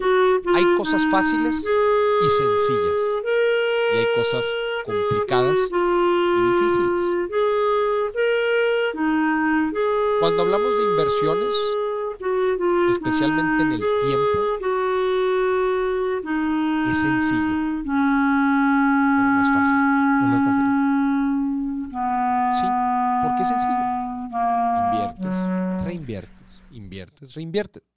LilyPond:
\new Staff \with { instrumentName = "clarinet" } { \time 4/4 \tempo 4 = 74 fis'8 f'8 dis'4 gis'2 | ais'2 gis'8 fis'8 f'4~ | f'4 gis'4 ais'4 dis'4 | gis'2. fis'8 f'8 |
dis'4 gis'4 fis'2 | dis'2 cis'2~ | cis'2. b4~ | b2 ais4 fis4 | }